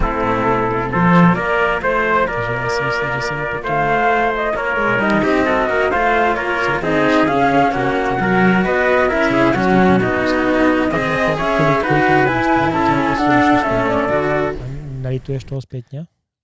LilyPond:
<<
  \new Staff \with { instrumentName = "flute" } { \time 4/4 \tempo 4 = 132 a'2 c''4 d''4 | c''4 d''2. | f''4. dis''8 cis''4 dis''4~ | dis''4 f''4 cis''4 dis''4 |
f''4 fis''2 dis''4 | e''4 fis''4 dis''2~ | dis''4 e''4 fis''4 gis''4 | a''8 gis''8 fis''4 e''8 d''4. | }
  \new Staff \with { instrumentName = "trumpet" } { \time 4/4 e'2 a'4 ais'4 | c''4 ais'2. | c''2 ais'4. g'8 | a'8 ais'8 c''4 ais'4 gis'4~ |
gis'4 fis'4 ais'4 b'4 | ais'8 gis'8 fis'2. | dis''4 cis''4 b'2 | a'1 | }
  \new Staff \with { instrumentName = "cello" } { \time 4/4 c'2 f'2~ | f'1~ | f'2. dis'4 | fis'4 f'2 dis'4 |
cis'2 fis'2 | e'4 cis'4 dis'2 | gis'2 fis'4 e'4~ | e'4 d'4 cis'4 fis'4 | }
  \new Staff \with { instrumentName = "cello" } { \time 4/4 a2 f4 ais4 | a4 ais2. | a2 ais8 gis8 g8 c'8~ | c'8 ais8 a4 ais4 c'4 |
cis'4 ais4 fis4 b4 | cis'4 fis4 b2 | c'4 cis'4 dis'4 e'4 | cis'4 d'4 a4 d4 | }
>>